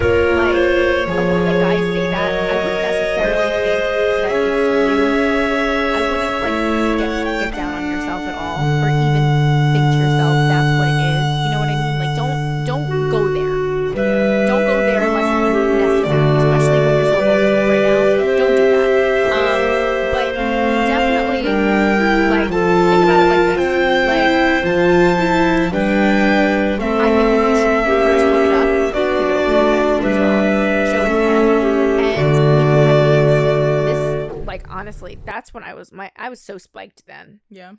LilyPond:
<<
  \new Staff \with { instrumentName = "violin" } { \time 4/4 \tempo 4 = 56 cis''2 dis''2 | e''2~ e''8 fis''16 g''16 fis''4~ | fis''1~ | fis''4 e''2 d''4~ |
d''4 e''2 f''4 | g''4 a''4 g''4 a''4 | g''4 e''2 d''4 | e''2 d''2 | }
  \new Staff \with { instrumentName = "clarinet" } { \time 4/4 ais'8 c''8 cis''2 c''4 | cis''2. a'4~ | a'1 | fis'4 b'4 a'8 g'8 fis'4 |
b'4 c''2. | ais'4 a'8 ais'8 c''2 | b'4 a'4 g'4 fis'4 | b'4 a'8 g'8 fis'2 | }
  \new Staff \with { instrumentName = "viola" } { \time 4/4 f'4 gis'4 ais'4 gis'4~ | gis'2 e'4 d'4~ | d'1~ | d'2 cis'4 a4 |
g'2. c'4 | d'8 e'8 f'4. e'8 f'8 e'8 | d'4 c'4 cis'4 d'4~ | d'4 cis'4 a2 | }
  \new Staff \with { instrumentName = "double bass" } { \time 4/4 ais4 f4 fis4 gis4 | cis'2 a4 d'4 | d1~ | d4 g4 a4 d4 |
g4 c'4 ais4 a4 | g4 f4 c'4 f4 | g4 a4 ais4 b8 a8 | g4 a4 d2 | }
>>